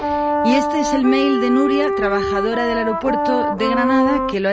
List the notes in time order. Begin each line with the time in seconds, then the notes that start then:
0.00 D4
1.03 G4
2.51 E4
3.06 D4
3.57 C4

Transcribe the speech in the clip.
Y este es el mail de Nuria, trabajadora del aeropuerto de Granada, que lo ha